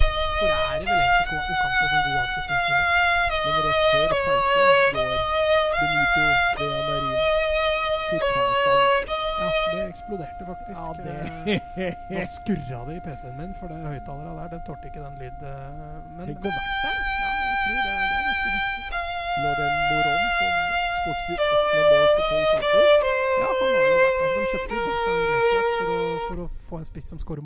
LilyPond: \new Staff \with { instrumentName = "violin" } { \time 4/4 \tempo 4 = 73 dis''4 f''8 fis''4. f''4 | dis''4 cis''4 dis''4 f''4 | dis''2 cis''4 dis''4 | f''1~ |
f''1 | g''2. f''4~ | f''2 d''4 dis''8 d''8 | c''2 ais'2 | }